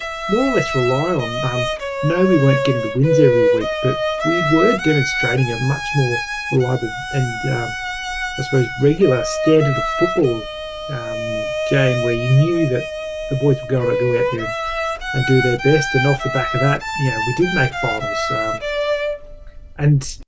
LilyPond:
\new Staff \with { instrumentName = "violin" } { \time 4/4 \tempo 4 = 100 e''2 dis''4 cis''4~ | cis''4 b'4 dis''4 e''4 | fis''4 gis''2 fis''4~ | fis''2. dis''4 |
e''4 dis''2.~ | dis''2. b'4 | e''4 fis''4 g''4 e''4 | a''4 g''8 f''8 e''4 d''4 | }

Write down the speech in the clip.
more or less rely on. Um, no, we weren't getting the wins every week, but we were demonstrating a much more reliable and um, I suppose regular standard of football, um, where you knew that the boys were going to go out there and, and do their best. And off the back of that, you know, we did make finals. Um, and